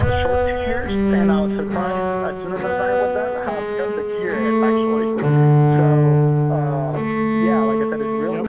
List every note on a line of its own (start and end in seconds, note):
0.00 0.85 B3
0.85 1.72 G3
1.73 2.60 F#3
2.62 3.46 B3
3.46 4.32 G#3
4.32 5.19 A3
5.22 6.96 D3
6.96 8.47 A3